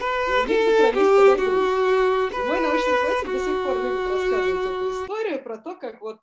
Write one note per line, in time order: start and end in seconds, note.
0.00 0.46 B4
0.47 0.93 A4
0.93 1.38 G4
1.38 2.30 F#4
2.32 3.24 B4
3.25 5.08 F#4